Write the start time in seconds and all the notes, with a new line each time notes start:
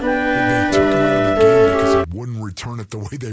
0.00 B3 D4 B4 G5
0.70 G3 E5
1.36 A3 C#4 A4
1.73 G4